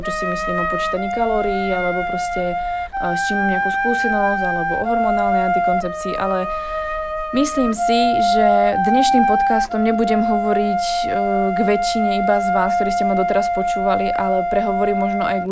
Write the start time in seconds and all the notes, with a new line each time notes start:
0.02 D#5
0.95 F5
2.91 G5
4.84 F5
5.81 D#5
7.75 F5
8.70 G5
9.69 F5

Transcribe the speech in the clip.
čo si myslím o počítaní kalórií, alebo proste uh, s čím mám nejakú skúsenosť, alebo o hormonálnej antikoncepcii, ale Myslím si, že dnešným podcastom nebudem hovoriť uh, k väčšine iba z vás, ktorí ste ma doteraz počúvali, ale prehovorím možno aj k